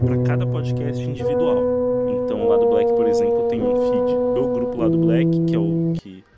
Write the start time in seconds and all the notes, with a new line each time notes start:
0.00 B2
1.19 B3
2.38 A#3
3.59 B3
4.77 E3